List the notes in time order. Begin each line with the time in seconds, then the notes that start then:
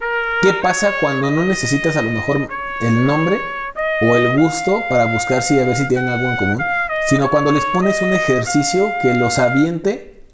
0.01 A#4
0.62 C#5
1.22 D#5
2.49 C#5
3.75 D#5
4.37 F5
5.94 F#5
6.58 F5
6.88 D#5
7.22 C#5
7.81 D#5
8.45 F5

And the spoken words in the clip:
qué pasa cuando no necesitas a lo mejor el nombre o el gusto para buscar si a ver si tienen algo en común, sino cuando les pones un ejercicio que los aviente